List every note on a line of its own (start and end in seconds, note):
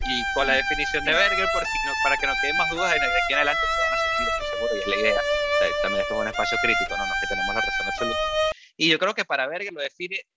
0.01 1.11 G5
1.11 1.64 E5
1.64 2.19 A5
2.19 2.74 G5
2.76 3.31 F5
3.31 4.40 E5
4.40 6.33 D5
6.33 6.88 F5
6.88 7.97 G5
7.97 8.52 D#5